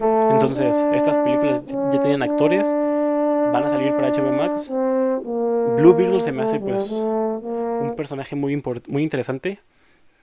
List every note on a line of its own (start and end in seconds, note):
0.00 0.51 A3
0.54 1.64 D4
1.67 2.19 C#4
2.19 4.67 D4
4.67 5.22 C4
5.24 6.34 A#3
6.34 6.60 A3
6.60 6.86 G3
6.86 7.41 A3
7.41 7.96 A#3